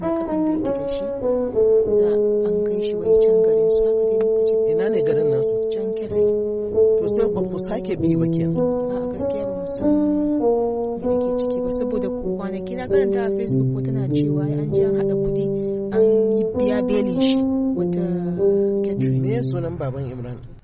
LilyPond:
\new Staff \with { instrumentName = "tuba" } { \time 4/4 \tempo 4 = 98 e'8 dis'8 cis'4 b8 a8 gis4~ | gis4 a2.~ | a2 gis4 a8 gis8 | fis4 e4 b4 cis'4 |
d'4 ais4 b2 | fis4 g4 c4 d4 | g2 a4 b4 | c'4 f4 g4 c4 | }